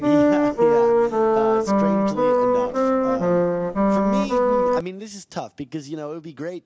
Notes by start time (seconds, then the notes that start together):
0.00 D4
0.56 A#3
1.10 A3
1.66 G3
2.14 B3
2.73 C4
3.19 F3
3.74 G3
4.28 B3